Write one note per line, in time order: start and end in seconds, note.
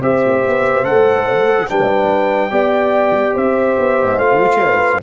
0.00 0.42 C4
0.00 0.83 G4
0.00 1.68 C5
0.00 0.85 E5
0.47 0.84 B3
0.83 1.67 A3
0.83 1.67 A4
0.83 1.68 F#5
1.68 2.51 G3
1.68 2.50 D4
1.68 2.51 B4
1.68 3.36 G5
2.50 3.34 B3
2.50 4.17 G4
2.50 3.34 D5
3.34 3.77 C4
3.34 4.59 C5
3.34 4.18 E5
3.78 4.17 B3
4.17 4.98 A3
4.17 4.98 F4
4.17 4.98 F5
4.60 4.98 B4